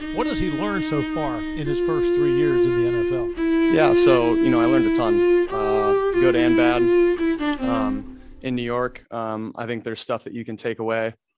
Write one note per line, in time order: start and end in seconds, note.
0.00 1.65 D#4
1.65 3.34 F4
3.37 3.78 E4
3.78 4.20 F4
4.20 5.04 E4
5.04 5.46 F4
5.50 6.13 G4
6.13 6.34 F4
6.34 6.74 E4
6.74 7.16 F4
7.19 7.39 E4
7.39 7.57 D4
7.57 8.00 C4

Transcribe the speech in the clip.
What has he learned so far in his first three years in the NFL? Yeah, so you know, I learned a ton, uh, good and bad. Um, in New York, um, I think there's stuff that you can take away